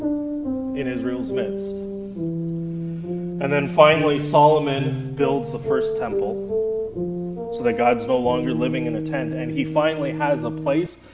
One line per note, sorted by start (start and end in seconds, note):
0.00 0.43 D4
0.44 1.28 C4
1.28 2.15 G3
2.15 3.02 E3
3.02 3.89 F3
3.92 4.76 D3
4.76 5.19 C3
5.19 5.62 A#3
5.64 6.07 A3
6.10 6.47 G3
6.47 6.91 A3
6.95 7.36 F3
7.36 8.23 A#3
8.24 10.85 D#3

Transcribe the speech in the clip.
in Israel's midst. And then finally, Solomon builds the first temple so that God's no longer living in a tent. And he finally has a place